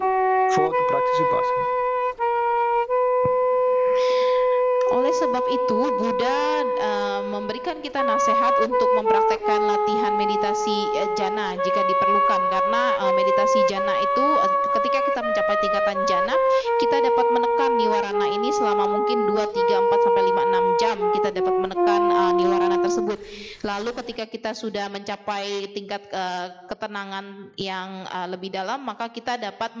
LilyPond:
\new Staff \with { instrumentName = "saxophone" } { \time 4/4 \tempo 4 = 83 fis'4 b'2 ais'4 | b'1~ | b'2. cis''4 | b'8 a'8 gis'2. |
cis''2 c''4 cis''4~ | cis''4 dis''4 cis''8 c''8 ais'4~ | ais'4 gis'2 ais'4~ | ais'4 gis'8 fis'8 f'2 | }